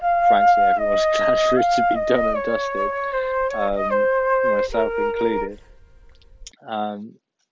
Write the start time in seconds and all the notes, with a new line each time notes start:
0.00 F5
0.78 D#5
1.56 F5
1.95 D#5
2.34 C#5
3.12 C5
3.49 C#5
3.75 D#5
3.90 C5
4.72 A#4